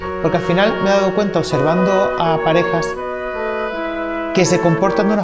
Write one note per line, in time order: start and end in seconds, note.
0.00 1.47 F#3
0.00 3.70 F#4
0.00 1.48 A#4
0.00 1.48 C#5
1.48 2.22 B3
1.48 2.23 B4
1.48 2.21 D#5
2.21 2.94 A#3
2.21 2.95 C#5
2.21 2.96 C#5
2.94 3.31 B3
2.94 4.43 B4
2.94 3.69 D#5
3.33 3.70 A3
3.69 4.45 G#3
3.69 5.17 E4
3.69 4.43 E5
4.43 4.82 A3
4.43 4.80 A4
4.43 5.17 C#5
4.81 5.17 A#3
4.81 5.17 G4